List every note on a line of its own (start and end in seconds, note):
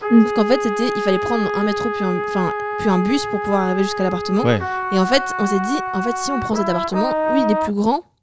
0.01 4.60 G#4
4.60 6.52 F#4
6.54 6.92 E4
6.93 7.70 D#4